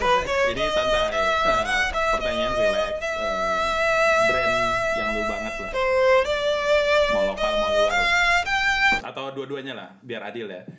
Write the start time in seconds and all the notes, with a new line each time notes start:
0.00 B4
0.26 C#5
0.56 D#5
1.11 E5
1.64 F#5
1.93 E5
2.20 D#5
3.00 E5
5.73 C5
6.25 D5
7.37 D#5
7.90 F5
8.45 G5